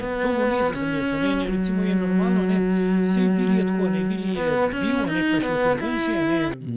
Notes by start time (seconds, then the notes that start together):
0.00 B3
0.73 C#4
1.47 F#3
4.35 B3
4.71 C#4
5.07 D#4
5.42 B3
5.79 E4